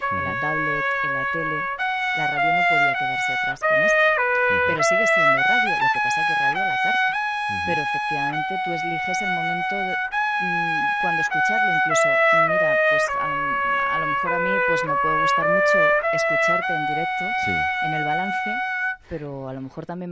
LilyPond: \new Staff \with { instrumentName = "trumpet" } { \time 4/4 \tempo 4 = 101 cis''2. fis''4 | f''4 fis''4 dis''4 b'4 | e''4 fis''8 gis''16 a''16 gis''4 fis''4 | gis''2 fis''2~ |
fis''4 gis''2 fis''4 | e''4 dis''4 cis''2 | b'4 cis''4 d''4 e''4 | fis''1 | }